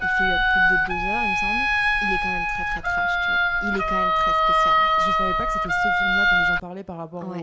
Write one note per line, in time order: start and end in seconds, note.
0.00 0.89 F#5
0.89 2.79 G#5
2.83 3.78 F5
3.78 5.68 D#5
5.68 6.60 F5